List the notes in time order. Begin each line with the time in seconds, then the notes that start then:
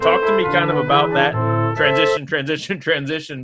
0.00 A3 C4 B4 C5
0.21 E4 A4
0.42 D3 F4 B4
0.68 B3
0.87 E3 E4 G#4
1.10 D4
1.32 A2 C4 E4 A4
1.74 A3 A4 C5 E5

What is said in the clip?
Talk to me kind of about that transition, transition, transition.